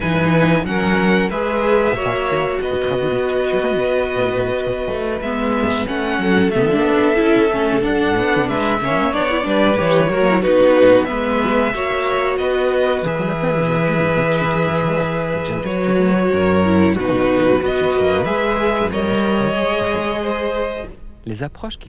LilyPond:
<<
  \new Staff \with { instrumentName = "violin" } { \time 4/4 \tempo 4 = 92 gis''4 fis''4 e''2 | dis''1 | e''4 fis''4 e''2 | fis''4 e''4 d''4 cis''4 |
b'4 e''2 dis''4 | e''1 | cis''2 b'4 dis''4 | e''4 dis''2. | }
  \new Staff \with { instrumentName = "violin" } { \time 4/4 b'4 ais'4 b'4 cis''4 | b'1~ | b'4. a'2~ a'8~ | a'4 b'8 cis''4 b'4 ais'8 |
fis'4 b'4 cis''4 b'4~ | b'1~ | b'4 ais'4 fis'4 b'4~ | b'4 cis''2 c''4 | }
  \new Staff \with { instrumentName = "viola" } { \time 4/4 dis'4 cis'4 gis'4 fis'4~ | fis'1 | b4 cis'4 b16 d'8. e'8 cis'8 | d'4. cis'8 d'16 e'16 d'8 g'8 fis'16 e'16 |
dis'4 b4 fis'2 | gis'1 | fis'4. e'8 dis'4 fis'4 | gis'4 ais'4 gis'2 | }
  \new Staff \with { instrumentName = "cello" } { \time 4/4 e4 fis4 gis4 ais4 | b2.~ b8 a8 | gis4 a8 fis8 a16 d16 b8 cis'8 a8 | d'8 b8 gis8 ais8 b8 g8 e8 fis8 |
b4 gis4 ais4 b4 | e1 | fis4 fis,4 b,4 b8 ais8 | gis4 g4 gis2 | }
>>